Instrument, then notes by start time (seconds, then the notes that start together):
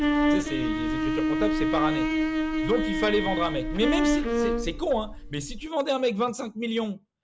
viola
0.00 D4
0.46 D#4
3.80 D4
4.24 A#3